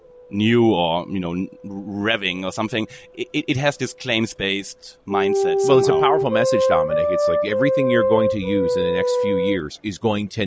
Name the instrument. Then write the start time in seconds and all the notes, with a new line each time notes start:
horn
0.00 B4
5.08 G4
6.29 C5
6.88 D5
7.48 C5
8.41 B4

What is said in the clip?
new or you know revving or something. It, it it has this claims based mindset. Well, it's a powerful message, Dominick. It's like everything you're going to use in the next few years is going to